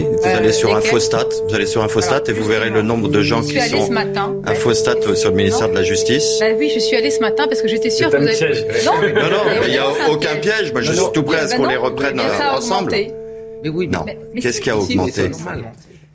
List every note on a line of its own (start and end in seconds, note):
0.00 2.95 A3
2.98 3.69 D3
3.69 4.43 G3
4.45 14.81 A3